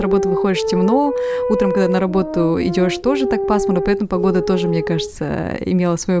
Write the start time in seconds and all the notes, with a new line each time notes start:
0.00 G4
0.52 A4
1.03 B4
2.05 D#4
2.57 F4
3.02 G4
4.11 G#4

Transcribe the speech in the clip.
работы выходишь темно, утром, когда на работу идешь, тоже так пасмурно, поэтому погода тоже, мне кажется, имела свое